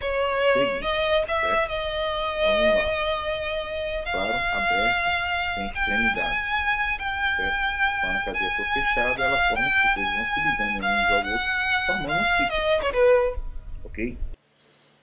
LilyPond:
\new Staff \with { instrumentName = "violin" } { \time 4/4 \tempo 4 = 144 cis''2 dis''4 e''4 | dis''1~ | dis''4.~ dis''16 f''2~ f''16~ | f''4.~ f''16 g''4 gis''4~ gis''16~ |
gis''8. g''2.~ g''16 | gis''2 f''4 g''4 | gis''2 f''4 fis''4~ | fis''4 f''4 dis''8. cis''16 b'4 | }